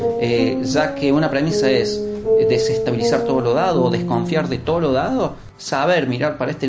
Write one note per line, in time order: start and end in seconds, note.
0.00 0.36 A#3
0.36 0.74 C4
0.74 1.48 C#4
1.48 2.23 G#3
2.24 2.99 A3
2.99 3.72 A#3
3.72 4.47 F3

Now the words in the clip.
Eh, ya que una premisa es eh, desestabilizar todo lo dado o desconfiar de todo lo dado, saber mirar para este